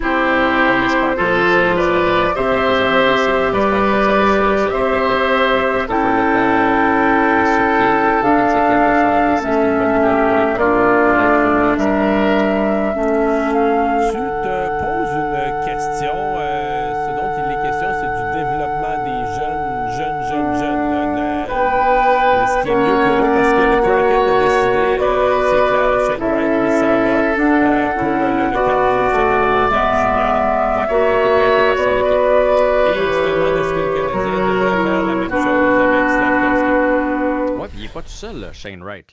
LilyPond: <<
  \new Staff \with { instrumentName = "flute" } { \time 4/4 \tempo 4 = 51 c''4. d''8 e''4 d''4 | e''4 g''2 f''4 | e''4 d''4 e''4. f''8 | fis''1~ |
fis''2~ fis''16 g''4 fis''8.~ | fis''4~ fis''16 d''4 e''4 fis''8.~ | fis''4~ fis''16 e''4.~ e''16 d''4 | cis''2 b'2 | }
  \new Staff \with { instrumentName = "oboe" } { \time 4/4 g'4 a'8 b'8 c''4 b'4 | c''4 a'2.~ | a'8 g'8 f'4 ais'4 a'4~ | a'1~ |
a'2~ a'16 b'4 cis''8 d''16~ | d''16 cis''4 b'4 a'4.~ a'16~ | a'16 d''2 cis''4 b'8.~ | b'4 ais'4 fis'2 | }
  \new Staff \with { instrumentName = "clarinet" } { \time 4/4 e'4 f'4 g'2~ | g'4 e'2 d'4 | cis'4 d'2 cis'4 | d'1~ |
d'2.~ d'16 cis'8.~ | cis'16 fis'2 e'4 d'8 e'16~ | e'16 fis'4 b4 fis'4.~ fis'16 | g'4 fis'8 e'8 d'2 | }
  \new Staff \with { instrumentName = "bassoon" } { \time 4/4 c'4 f4 c'4 g4 | c'4 cis'2 d'4 | a4 ais8 a8 g4 a4 | d1~ |
d4~ d16 d'4 b4 ais8.~ | ais4~ ais16 b4 cis'4 d'8 cis'16~ | cis'16 b8 a8 gis4 ais8. b4 | e4 fis4 b2 | }
>>